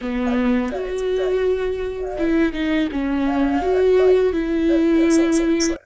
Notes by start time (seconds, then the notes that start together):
0.01 B3
0.72 F#4
2.18 E4
2.52 D#4
2.91 C#4
3.62 F#4
4.32 E4